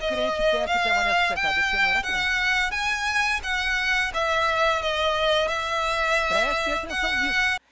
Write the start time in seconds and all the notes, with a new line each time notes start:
0.00 D#5
0.66 F5
1.35 G5
2.03 F#5
2.71 G#5
3.43 F#5
4.13 E5
4.82 D#5
5.48 E5
6.89 F#5